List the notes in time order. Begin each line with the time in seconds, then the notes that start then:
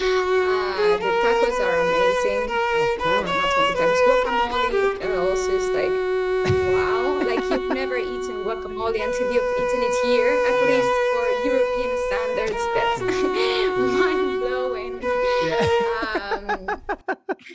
0.00 F#4
0.76 G#4
1.00 A#4
1.49 B4
2.47 A#4
2.99 B4
3.26 C#5
3.75 B4
4.24 A#4
4.51 B4
4.70 G4
5.02 F#4
8.97 B4
12.51 A#4
13.00 F#4
15.02 B4
15.49 A#4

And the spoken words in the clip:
Uh, the tacos are amazing. Of Uh, well, course. not only tacos, guacamole uh, also is like wow. like you've never eaten guacamole until you've eaten it here. At Yeah. least for European standards, that's mind blowing yeah. um,